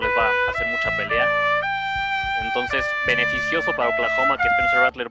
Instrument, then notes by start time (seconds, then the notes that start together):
trumpet
0.00 B4
0.54 E5
1.08 D5
1.62 G5
2.70 D5
3.80 E5
4.38 F5